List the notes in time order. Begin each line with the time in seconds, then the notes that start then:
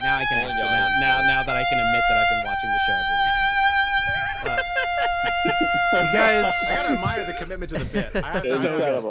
0.00 G5
0.19 G#5
0.47 G5
1.48 F5
2.45 G5
4.46 F5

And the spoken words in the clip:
Now I can Only ask it now. audience Now, now that I can admit that I've been watching the show every week. You guys, I got to admire the commitment to the bit. I have, It's I have incredible.